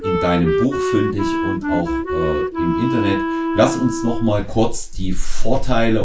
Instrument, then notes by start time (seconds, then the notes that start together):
clarinet
0.00 A4
0.43 G4
0.68 F#4
1.14 E4
1.59 D4
1.83 E4
2.03 F#4
2.51 E4